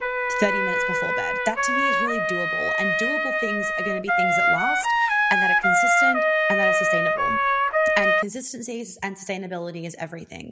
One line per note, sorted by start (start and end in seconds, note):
0.00 1.56 B4
1.56 2.07 C#5
2.07 4.03 D#5
4.07 4.57 F5
4.57 4.83 F#5
4.83 5.09 A#5
5.09 5.61 G#5
5.62 6.14 F5
6.14 7.17 D#5
7.17 7.69 C#5
7.72 8.23 D#5